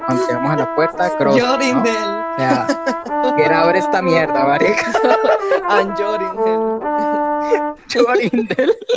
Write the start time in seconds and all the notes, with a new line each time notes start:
0.00 E4
0.94 D#4
1.42 E4
3.07 D4
4.00 C4
4.25 D4
4.49 E4
4.94 A4
5.39 G4
5.62 F4
5.87 E4
6.34 A3
6.82 D4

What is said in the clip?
Cuando llegamos a la puerta, cross, ¿no? Jorindel. O sea, quiera abre esta mierda, marica. And Joringel. Jorindel.